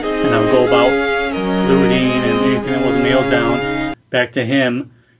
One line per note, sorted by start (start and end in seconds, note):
0.00 0.66 C4
0.00 0.65 D#4
0.00 1.31 G#4
0.00 0.66 D#5
0.66 1.31 C#4
0.66 1.97 C#4
0.66 1.32 F5
1.31 2.01 F#3
1.31 1.96 A#4
1.31 2.62 D#5
1.97 2.64 G#3
1.97 2.62 C4
1.97 3.94 G#4
2.62 3.94 C#3
2.62 3.60 C#4
2.62 3.94 F5
3.61 3.93 D#4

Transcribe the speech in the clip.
and I would go about looting and anything that wasn't nailed down back to him.